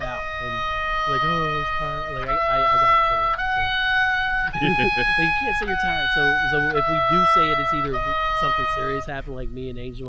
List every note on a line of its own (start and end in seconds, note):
0.00 2.26 D#5
2.27 3.37 E5
3.37 4.50 F#5
4.53 5.66 G#5
5.67 6.74 F#5
6.74 7.87 E5
7.92 9.06 D#5